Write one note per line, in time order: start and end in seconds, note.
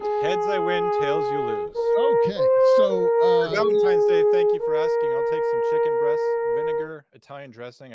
0.00 1.71 G#4
1.74 2.32 A#4
2.35 2.88 C5
2.88 3.46 A#4
3.47 4.59 G#4
4.59 6.90 A#4